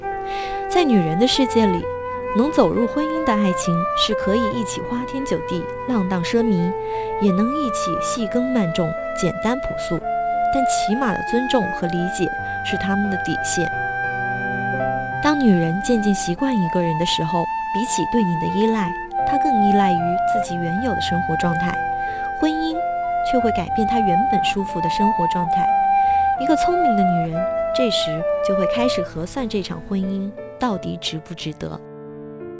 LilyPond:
\new Staff \with { instrumentName = "flute" } { \time 4/4 \tempo 4 = 66 g'4. a'8 b'4 c''4 | d''8 c''8 b'2 a'4 | d''4 e''2 f''4 | gis''4 g''2.~ |
g''2 a''2~ | a''4 g''4 f''8 g''4.~ | g''4 f''4 g''4 a''4 | g''4 f''4 e''4 d''4 | }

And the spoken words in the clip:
在女人的世界里，能走入婚姻的爱情是可以一起花天酒地、浪荡奢靡，也能一起细耕慢种、简单朴素，但起码的尊重和理解是他们的底线。当女人渐渐习惯一个人的时候，比起对你的依赖，他更依赖于自己原有的生活状态。婚姻却会改变他原本舒服的生活状态。一个聪明的女人，这时就会开始核算这场婚姻到底值不值得。